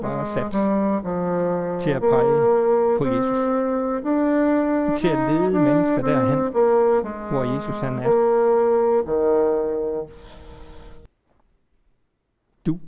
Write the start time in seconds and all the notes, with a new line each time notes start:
0.00 G#3
0.51 G3
1.03 F3
2.00 A#3
3.02 C4
4.02 D4
5.00 D#4
5.51 D4
6.01 C4
6.53 A#3
7.02 G#3
8.03 A#3
9.05 D#3